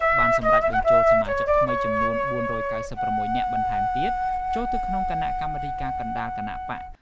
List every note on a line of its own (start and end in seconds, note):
0.00 0.41 E5
0.41 0.61 D#5
0.61 0.71 E5
0.72 0.82 F#5
0.84 1.25 E5
1.26 1.46 C#5
1.46 1.66 D5
1.66 2.90 C#5
2.90 6.95 F#5